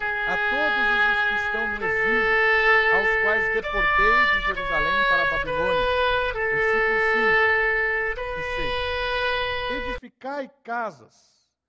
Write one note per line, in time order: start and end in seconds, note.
0.00 1.80 G#4
1.80 3.62 A4
3.62 4.53 D5
4.55 5.45 C#5
5.45 6.34 B4
6.34 8.16 A4
8.16 9.98 B4